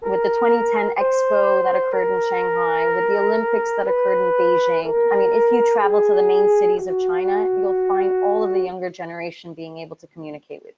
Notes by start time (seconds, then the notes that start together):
0.02 A#4
0.98 C5
1.93 A#4
3.86 B4
4.85 A#4
5.80 G#4
6.77 F#4